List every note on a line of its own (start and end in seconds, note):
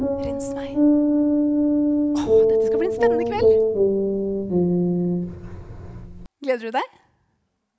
0.00 0.74 C#4
0.74 2.24 D4
2.26 2.98 A3
2.98 3.35 A#3
3.40 3.74 A3
3.74 4.49 G3
4.49 5.24 F3